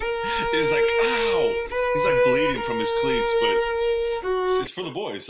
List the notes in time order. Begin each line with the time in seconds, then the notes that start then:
0.00 A#4
1.70 B4
2.56 A#4
4.22 F#4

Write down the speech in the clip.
It was like, ow! He's like bleeding from his cleats, but it's it's for the boys.